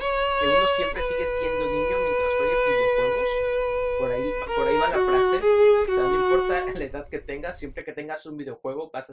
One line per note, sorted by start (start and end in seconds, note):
0.00 0.94 C#5
0.96 4.46 B4
4.46 4.93 A#4
4.94 5.41 F#4
5.41 5.87 G#4
5.87 6.81 F#4